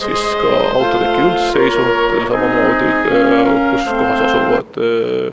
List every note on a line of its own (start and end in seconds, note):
0.00 0.77 G#3
0.00 0.77 G#4
0.00 1.52 C5
0.00 0.75 D#5
0.77 1.54 A3
0.77 2.32 F4
0.77 1.54 F5
1.52 2.30 A#3
1.52 2.29 A#4
1.52 2.30 C#5
2.30 3.05 C4
2.30 3.09 D#4
2.30 3.44 G#4
2.30 3.07 D#5
3.05 3.82 C#4
3.05 3.86 C#4
3.05 4.61 F5
3.44 3.82 A#4
3.85 4.61 A3
3.85 4.61 C4
3.85 4.61 C5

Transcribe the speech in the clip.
siis ka autoteki üldseisund, samamoodi kus kohas asuvad